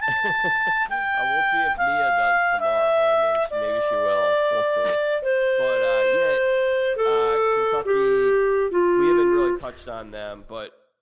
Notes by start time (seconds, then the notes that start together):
0.00 A5
0.89 G5
1.77 F5
2.60 E5
3.50 D5
5.22 C5
6.96 A4
7.85 G4
8.71 F4